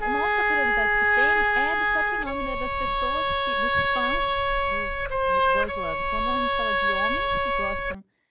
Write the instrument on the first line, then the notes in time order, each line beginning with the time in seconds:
oboe
0.00 G#4
2.25 C#5
5.09 C5
5.67 C#5